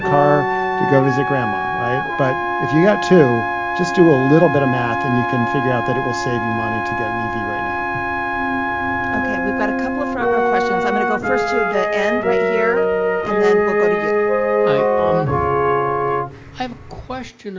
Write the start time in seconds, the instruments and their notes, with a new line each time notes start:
0.00 tuba F#3, trombone F#4, horn C#5, trumpet A5
1.02 tuba C#4, trumpet G#5
2.07 trombone F4
9.16 tuba C4
10.18 tuba A#3, trombone F#4, trumpet F#5
11.21 tuba G#3, trombone G#4, trumpet F5
11.73 trumpet D#5
12.21 tuba F#3, trombone A#4, trumpet E5
12.75 trumpet D#5
13.25 tuba G#3, trombone G#4
14.27 horn C5
14.77 trombone F#4
15.25 tuba C#3, trombone F4, horn G#4, trumpet C#5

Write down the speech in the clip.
car to go visit grandma, right? But if you got two, just do a little bit of math and you can figure out that it will save you money to get an EV right now. Okay, we've got a couple of front row questions. I'm going to go first to the end right here, and then we'll go to you. Hi. Um, I have a question